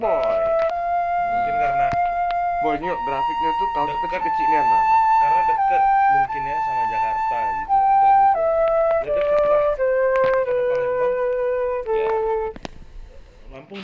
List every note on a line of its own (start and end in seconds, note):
0.00 0.69 E5
0.69 2.79 F5
2.81 4.18 A#5
4.18 5.57 A5
5.57 6.27 G5
6.27 7.66 A5
7.67 8.34 G5
8.34 9.04 E5
9.06 9.76 D5
9.77 10.45 C5
10.45 11.84 B4
11.85 12.55 A4